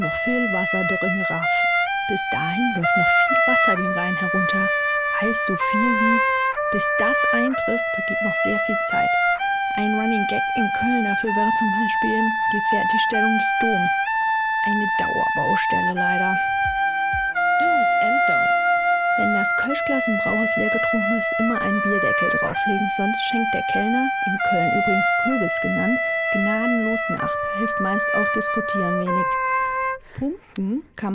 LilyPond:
\new Staff \with { instrumentName = "trumpet" } { \time 4/4 \tempo 4 = 64 e''4. f''8 g''4 f''8 e''8 | d''2 c''4 d''4 | e''4. f''8 g''2 | a''2 g''4 a''4~ |
a''4 g''4. f''4.~ | f''4 e''2 d''4 | g''2 f''4 e''4~ | e''4 d''2 c''4 | }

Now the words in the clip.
noch viel Wasser der Ringe raff. Bis dahin läuft noch viel Wasser den Rhein herunter. Heißt so viel wie, bis das eintrifft, vergeht noch sehr viel Zeit. Ein Running Gag in Köln dafür wäre zum Beispiel die Fertigstellung des Doms. Eine Dauerbaustelle leider. Do's and Don'ts. Wenn das Kölschglas im Brauhaus leer getrunken ist, immer einen Bierdeckel drauflegen, sonst schenkt der Kellner, in Köln übrigens Kürbis genannt, gnadenlos nach. Da hilft meist auch diskutieren wenig. Punkten kann